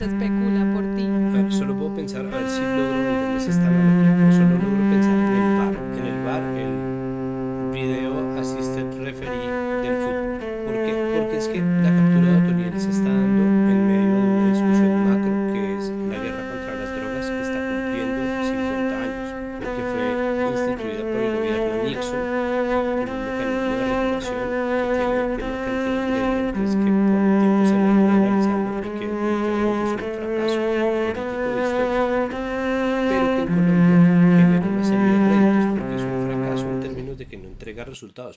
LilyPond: \new Staff \with { instrumentName = "cello" } { \time 4/4 \tempo 4 = 52 g2 c'4 f4 | g4 c2. | b4 a4 f4 g4~ | g2 c'2~ |
c'4 b4 a4 b4 | c'4 b4 c'4 g4~ | g4 gis4 a4 b4 | c'4 f4 g4 c4 | }